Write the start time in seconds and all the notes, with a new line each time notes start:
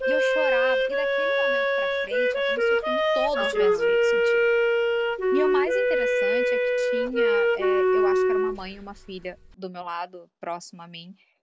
0.00 C5
0.90 C#5
2.10 B4
2.34 C#5
2.57 A#4
2.81 D#5
3.32 C#5
3.53 G#4
3.77 A#4
5.18 F#4
5.66 B4
7.13 A#4
7.59 F#4